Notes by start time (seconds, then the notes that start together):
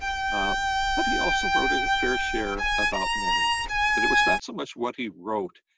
0.00 G5
2.58 G#5
2.93 A#5
3.69 G#5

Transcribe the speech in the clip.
Uh, but he also wrote a fair share about Mary. But it was not so much what he wrote,